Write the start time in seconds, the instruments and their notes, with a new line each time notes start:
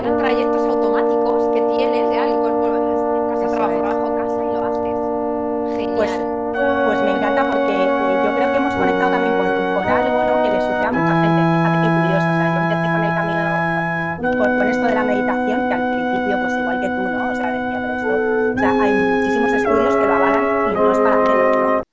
0.00 tuba A#3, trombone D4, horn A#4, trumpet F5
6.53 trombone C#4, horn C#5, trumpet F#5
8.75 tuba F#3, horn A#4
9.82 tuba B3, trombone D#4, horn B4
10.91 tuba E3, trombone E4, trumpet G#5
14.18 tuba B3, trombone D#4, trumpet F#5
18.02 horn A4
18.55 tuba C4, horn G#4, trumpet G#5
19.64 trombone C#4, tuba C#4, trumpet E5
20.72 tuba G#3, trombone C4, trumpet D#5
21.30 horn F#4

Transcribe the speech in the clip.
Eran trayectos automáticos que tienes ya, el cuerpo, casa, trabajo, trabajo, casa y lo haces. Genial. Pues, pues me encanta porque eh, yo creo que hemos conectado también con, algo ¿no? que le sucede a mucha gente. Fíjate qué curioso. O sea, yo empecé con el camino, por, con esto de la meditación, que al principio, pues igual que tú, ¿no? O sea, decía, pero esto, o sea, hay muchísimos estudios que lo avalan y no es para menos, ¿no?